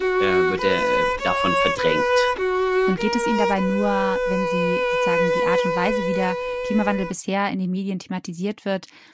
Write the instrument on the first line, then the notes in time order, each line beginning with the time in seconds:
violin
0.00 F#4
0.58 B4
1.19 C#5
1.76 B4
2.37 F#4
2.97 A#4
3.55 B4